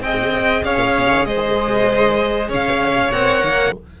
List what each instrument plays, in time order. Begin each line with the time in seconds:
0.00 cello C4, viola G#4, violin D#5 G5
0.64 cello C#4, violin C#5 F5
1.25 cello G#3, violin C5 D#5
2.48 cello C#4, violin C#5 F5
3.11 cello C4, viola A#4, violin F#5
3.42 cello A#3